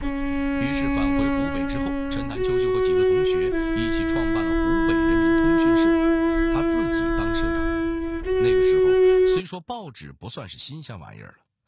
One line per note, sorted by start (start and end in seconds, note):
0.01 2.35 C#4
2.35 3.51 F#4
3.51 8.22 E4
8.25 9.40 F#4